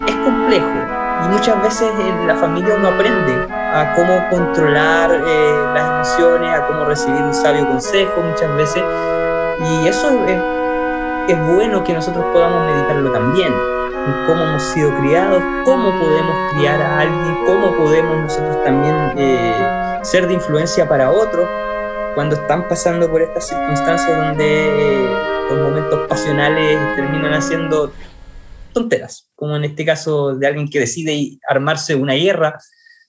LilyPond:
<<
  \new Staff \with { instrumentName = "flute" } { \time 4/4 \tempo 4 = 69 a'4 b'4 cis''4 dis''4 | e''4 cis''4 dis''2 | fis''4 dis''4 e''4 fis''4~ | fis''2. dis''4 |
gis''2 ais''4 gis''4~ | gis''4 fis''4 f''4 dis''4~ | dis''2. f''4 | dis''2 c''4 cis''4 | }
  \new Staff \with { instrumentName = "oboe" } { \time 4/4 e'2. a'4 | gis'4 fis'2.~ | fis'4 b'2.~ | b'2 cis''4 b'4 |
dis''4 cis''2.~ | cis''4. c''8 cis''4 c''4~ | c''2. cis''4 | ais'2 gis'2 | }
  \new Staff \with { instrumentName = "clarinet" } { \time 4/4 cis'4 b4 a8 cis'8 fis'4 | b4 cis'4 b2 | cis'4 gis'2 dis'4~ | dis'2 fis'2~ |
fis'4 f'4 fis'4 f'4~ | f'4 fis'4 gis'2~ | gis'1 | ais'4 g'4 dis'4 cis'4 | }
  \new Staff \with { instrumentName = "bassoon" } { \time 4/4 a4 gis4 a4 fis4 | gis4 ais4 b2 | ais4 gis4 e4 b4~ | b2 ais4 b4 |
c'4 cis'4 fis4 f4 | ais4 dis4 f8 fis8 gis4~ | gis2. cis'4 | g4 dis4 gis4 f4 | }
>>